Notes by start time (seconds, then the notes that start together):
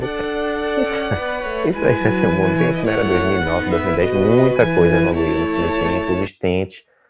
0.00 D4 A4 D5 F#5
0.84 C#4
1.15 B3 B4
1.40 A3 C#5
1.72 G#3 E4 B4 G#5
2.00 F#3
2.28 E3
2.57 C#5
2.73 D#5
2.84 A3 C#5 F#5
3.43 B3 D#4 B4
3.70 E5
3.86 E4
4.00 B2 F#4 D#5
4.55 E3 E4 G#5
5.13 A3 C#5 A5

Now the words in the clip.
etc. Isso, isso aí já tem um bom tempo, né? Era 2009, 2010, muita coisa evoluiu nesse meio tempo. Os estentes